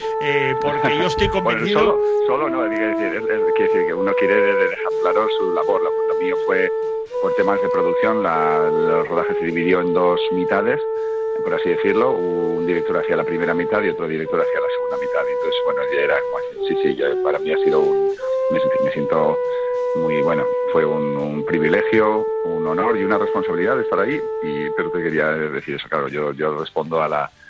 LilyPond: \new Staff \with { instrumentName = "horn" } { \time 4/4 \tempo 4 = 76 a'2 gis'4 e'4 | a'4 b'4 a'2~ | a'4 b'4. a'4 gis'8 | a'1~ |
a'2 b'2~ | b'4 g'8 fis'8 g'4 c''4 | b'2. a'4~ | a'1 | }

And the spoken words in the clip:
eh, porque yo estoy Bueno, convencido... solo, solo no, quiere decir, es- es- quiere decir que uno quiere de- de dejar claro su labor. Lo, lo mío fue por temas de producción, la, los rodajes se dividió en dos mitades, por así decirlo, un director hacia la primera mitad y otro director hacia la segunda mitad. Entonces, bueno, ya era como, así, sí, sí, yo, para mí ha sido un, me, me siento muy bueno, fue un, un privilegio, un honor y una responsabilidad estar ahí, y, pero te quería decir eso, claro, yo, yo respondo a la